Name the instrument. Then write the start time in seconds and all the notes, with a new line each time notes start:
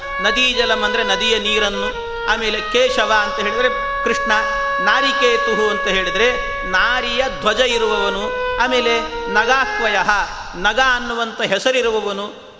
oboe
0.00 C#5
0.52 B4
1.44 C#5
1.72 B4
1.93 A#4
2.42 D#5
2.85 C#5
7.69 A#4
8.19 B4
8.64 D#4
9.10 A#4
9.61 G#4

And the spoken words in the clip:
ನದಿ ಜಲಂ ಅಂದರೆ ನದಿಯ ನೀರನ್ನು. ಆಮೇಲೆ ಕೇಶವ ಅಂತ ಹೇಳಿದರೆ ಕೃಷ್ಣ. ನಾರಿಕೇತು ಅಂತ ಹೇಳಿದರೆ ನಾರಿಯ ಧ್ವಜ ಇರುವವನು. ಆಮೇಲೆ ನಗಾಕ್ವಯ, ನಗ ಅನ್ನುವಂಥ ಹೆಸರಿರುವವನು.